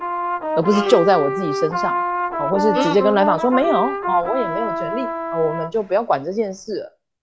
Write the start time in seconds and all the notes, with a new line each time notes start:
0.00 F4
0.41 D#4
0.63 F4
0.85 G4
1.71 F4
2.32 E4
2.54 D4
2.96 C4
3.16 D4
3.37 E4
3.51 F4
3.62 G4
4.02 F4
4.25 E4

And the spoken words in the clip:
而不是就在我自己身上哦，或是直接跟来访说没有哦，我也没有权利哦，我们就不要管这件事了。